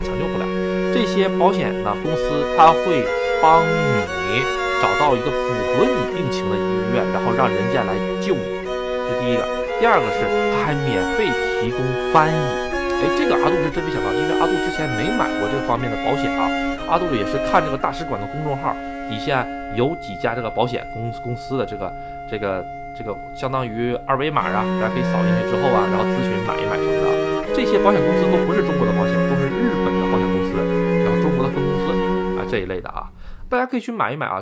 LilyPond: <<
  \new Staff \with { instrumentName = "violin" } { \time 4/4 \tempo 4 = 59 cis''2 dis''4 f''4 | fis''8 f''8 dis''4 cis''2~ | cis''8 dis''4 f''4 fis''4 gis''8~ | gis''4. fis''2 f''8~ |
f''8 dis''4 f''2~ f''8~ | f''1 | cis''2 dis''4 b'4 | cis''4 ais'4 b'4 ais'4 | }
  \new Staff \with { instrumentName = "violin" } { \time 4/4 ais'2 b'2 | cis''4 b'4 ais'2~ | ais'8 b'2 ais'4 dis''8~ | dis''8 cis''8 b'8 ais'4 gis'4.~ |
gis'1~ | gis'1 | ais'2. gis'4~ | gis'4 fis'4 gis'4 fis'4 | }
  \new Staff \with { instrumentName = "viola" } { \time 4/4 fis'2. gis'4 | fis'1~ | fis'4. gis'4 cis'8 fis'4~ | fis'8 f'4 fis'4 dis'4 cis'8~ |
cis'8 dis'4 cis'2~ cis'8~ | cis'1~ | cis'4 fis'4 g'4 dis'4 | cis'1 | }
  \new Staff \with { instrumentName = "cello" } { \time 4/4 fis2 b4 ais8 gis8 | ais4 b4 fis2~ | fis8 b4 ais8 gis8 ais4 b8~ | b8 cis'4 dis'4 c'4 cis'8~ |
cis'8 c'4 cis'2 cis8~ | cis1 | fis8 f8 fis4 dis4 gis8 fis8 | f4 fis4 f4 fis4 | }
>>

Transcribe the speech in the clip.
抢救不来。这些保险呢，公司他会帮你找到一个符合你病情的医院，然后让人家来救你，这是第一个。第二个是，他还免费提供翻译，哎，这个阿杜是真没想到，因为阿杜之前没买过这个方面的保险啊。阿杜也是看这个大使馆的公众号底下有几家这个保险公公司的这个这个这个相当于二维码啊，大家可以扫进去之后啊，然后咨询买一买什么的。这些保险公司都不是中国的保险，都是日本的保险公司，然后中国的分公司啊这一类的啊，大家可以去买一买啊。